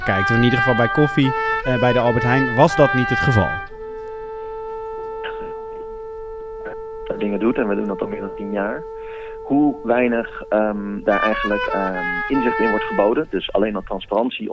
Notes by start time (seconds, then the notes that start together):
0.00 G4
1.23 A4
1.63 B4
2.04 A4
2.68 G4
3.69 A4
11.10 D5
11.30 C#5
11.49 B4
11.69 A4
11.93 G#4
12.32 A4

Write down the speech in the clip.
kijkt. Of in ieder geval bij koffie, eh, bij de Albert Heijn, was dat niet het geval. Dingen doet, en we doen dat al meer dan tien jaar, hoe weinig ehm, daar eigenlijk ehm, inzicht in wordt geboden. Dus alleen al transparantie